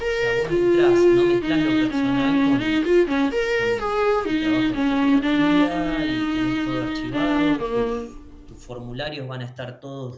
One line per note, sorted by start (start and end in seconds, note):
0.00 0.48 A#4
0.49 1.42 F4
1.42 1.89 D#4
1.90 2.59 C#4
2.59 2.83 D#4
2.84 3.07 F4
3.07 3.31 C#4
3.31 3.79 A#4
3.79 4.25 G#4
4.25 4.73 D#4
4.74 5.21 C#4
5.22 5.69 D4
5.69 7.12 D#4
7.13 7.59 D4
7.59 8.07 A#3